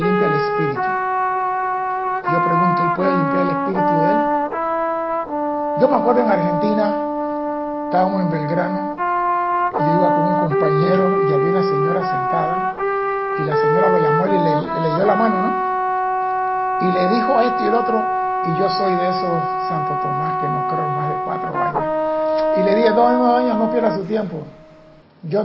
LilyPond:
\new Staff \with { instrumentName = "trombone" } { \time 4/4 \tempo 4 = 80 gis'4 fis'2 f'4 | cis'4 d'4 e'4 d'4~ | d'1 | f'4 d'4 g'2 |
fis'4 g'4 a'4 d'8 e'8 | fis'1~ | fis'1~ | fis'8. f'16 dis'2. | }